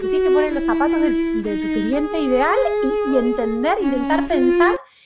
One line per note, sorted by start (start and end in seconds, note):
0.00 0.48 F#4
0.48 1.44 E4
1.44 1.92 D#4
1.92 3.80 G#4
3.80 4.27 C#4
4.30 4.76 F4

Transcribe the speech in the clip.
Te tienes que poner los zapatos de, tu cliente ideal y, entender, intentar pensar